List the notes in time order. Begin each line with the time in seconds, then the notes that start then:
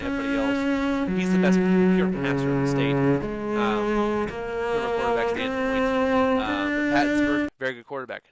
0.01 C#4
1.07 F#3
2.15 C#3
3.21 G#3
4.29 A#3
5.38 C4
6.46 D4